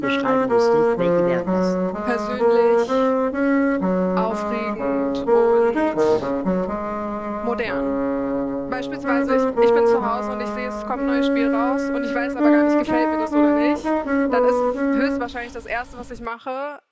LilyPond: \new Staff \with { instrumentName = "bassoon" } { \time 4/4 \tempo 4 = 126 cis'8 c'8 ais4 f4 fis4 | gis4 ais4 c'4 cis'4 | fis4 gis4 cis4 ais4 | dis'8 dis8 cis8 fis8 gis2 |
cis2. cis'8 c'8 | ais4 gis2 cis'4~ | cis'2 d'4 dis'4 | d'4 dis'8 cis'8 b4 cis'4 | }